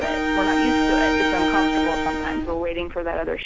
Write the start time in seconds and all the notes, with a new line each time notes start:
0.00 D#4 A#4 G5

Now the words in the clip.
it. We're not used to it. It's uncomfortable sometimes. We're waiting for that other